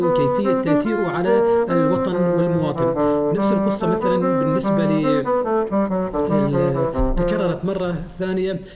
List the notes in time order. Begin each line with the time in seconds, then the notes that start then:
0.00 B3
0.43 C4
0.65 D4
0.84 F4
1.25 A#3
1.67 C4
2.11 F3
2.74 E3
2.93 D3
3.35 G3
3.79 A3
3.99 B3
4.20 C4
4.62 G3
5.02 C4
5.24 B3
5.43 A3
5.70 G3
5.89 F#3
6.12 D3
6.28 G3
6.52 F3
6.73 E3
6.92 C3
7.16 F3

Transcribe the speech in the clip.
وكيفية تأثيره على الوطن والمواطن. نفس القصة مثلا بالنسبة ل تكررت مرة ثانية